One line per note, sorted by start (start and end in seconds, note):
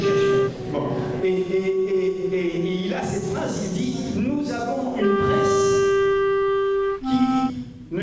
0.00 0.50 G4
0.50 4.99 F#4
4.99 6.99 G4
7.00 7.50 C4